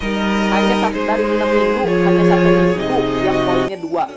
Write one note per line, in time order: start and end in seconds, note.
0.00 0.93 G3
0.00 1.86 D#4
0.00 0.93 A#4
0.00 0.91 D#5
0.93 1.83 G#3
0.93 3.24 G#4
0.93 1.85 C5
1.83 2.76 F3
1.83 2.76 F4
1.83 2.78 C#5
2.76 3.68 C3
2.76 3.68 D#4
2.76 3.68 D#5
3.25 3.68 F#4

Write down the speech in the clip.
hanya sat dari 6 minggu hanya satu minggu yang poinnya dua.